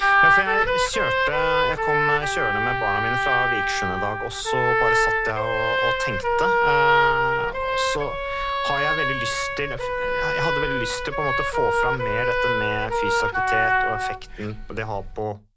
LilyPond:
\new Staff \with { instrumentName = "oboe" } { \time 4/4 \tempo 4 = 135 g'4 a'8 b'8 c''4 b'4 | a'4 g'2.~ | g'2 a'2 | c''2 ais'2~ |
ais'4 c''4 cis''2~ | cis''2 b'2~ | b'4 cis''4 ais'4 b'4~ | b'4 ais'4 fis'2 | }